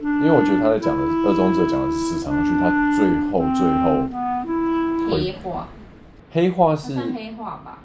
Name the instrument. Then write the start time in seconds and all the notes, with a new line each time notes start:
clarinet
0.00 D4
0.79 E4
2.25 D4
3.34 C4
4.08 B3
4.44 E4